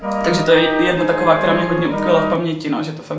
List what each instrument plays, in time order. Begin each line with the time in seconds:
0.00 bassoon G3, clarinet A#3, oboe A#4, flute D#5
0.47 bassoon D#3, clarinet D#4, oboe G4
0.95 bassoon G#3, oboe G#4, flute C5
1.43 bassoon G3, clarinet F4
1.66 bassoon F3, flute C#5
1.89 bassoon G3, clarinet D#4, oboe A#4, flute D#5